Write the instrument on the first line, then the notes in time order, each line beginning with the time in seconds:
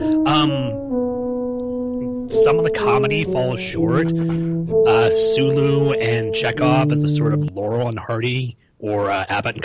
tuba
0.00 D#4
0.46 C#4
0.89 B3
2.32 A3
2.77 G#3
3.25 F#3
3.74 E3
4.69 A3
6.55 D3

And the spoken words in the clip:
Um, some of the comedy falls short. Uh, Sulu and Chekov as a sort of Laurel and Hardy or uh, Abbott and